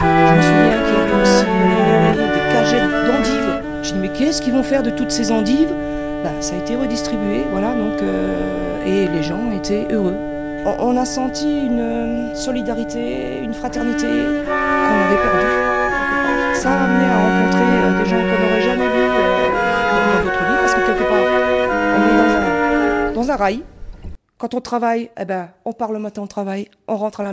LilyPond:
<<
  \new Staff \with { instrumentName = "clarinet" } { \time 4/4 \tempo 4 = 83 b'4 cis''2 d''4 | e''4 fis''2.~ | fis''1~ | fis''1~ |
fis''1 | a''4 gis''2 fis''4~ | fis''4 cis''4 dis''4 f''4 | fis''4 dis''4 f''2 | }
  \new Staff \with { instrumentName = "flute" } { \time 4/4 g'8 fis'8 e'4 a'8 g'8 fis'4 | a'1~ | a'1~ | a'1~ |
a'1 | d''2 cis''8 b'8 ais'4~ | ais'2 b'2 | cis''4 b'2 ais'8 gis'8 | }
  \new Staff \with { instrumentName = "cello" } { \time 4/4 e'8 d'8 cis'8 b8 a4 d'4~ | d'8 cis'8 d'2.~ | d'1~ | d'1~ |
d'1 | fis'2 f'4 cis'4~ | cis'4 fis'2 gis'4 | fis'2 dis'4 d'4 | }
  \new Staff \with { instrumentName = "cello" } { \time 4/4 e4 a8 g8 fis8 e8 d4 | a4 d2.~ | d1~ | d1~ |
d2. d'4 | cis'4 b4 cis'4 fis4~ | fis2 b4 ais8 gis8 | ais4 b4 gis4 ais4 | }
>>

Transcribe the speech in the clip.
Je me souviens qu'il y avait aussi, à un moment donné, des cagettes d'endives. J'ai dit, mais qu'est-ce qu'ils vont faire de toutes ces endives? Ben, Ça a été redistribué, voilà. Donc, euh, et les gens étaient heureux. On, on a senti une euh, solidarité, une fraternité qu'on avait perdue quelque part. Ça a amené à rencontrer euh, des gens qu'on n'aurait jamais vus euh, dans dans d'autres vies, parce que quelque part, on est dans un, dans un rail. Quand on travaille, eh ben, on part le matin au travail, on rentre à la